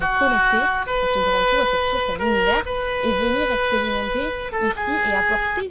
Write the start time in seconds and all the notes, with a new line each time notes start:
0.00 F#4
0.86 B4
2.19 A#4
2.65 B4
4.52 A4
4.75 G#4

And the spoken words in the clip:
est connecté, à ce grand tout, à cette source, à l'univers, et venir expérimenter ici et apporter